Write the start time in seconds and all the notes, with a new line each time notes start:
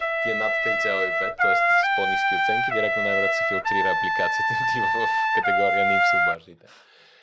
0.00 E5
1.38 F5
1.82 G5
2.70 E5
3.64 A5
5.43 F5